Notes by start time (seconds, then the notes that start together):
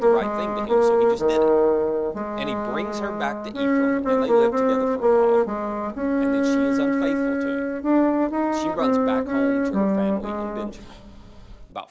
0.00 A#3
0.19 G#3
0.67 A#3
1.18 D#3
2.14 G#3
3.53 C#4
4.04 C4
4.27 A#3
4.50 C4
5.00 A#3
5.45 G#3
5.95 C#4
7.82 D4
8.30 D#4
8.77 C4
9.25 C#4
9.72 G3
10.22 G#3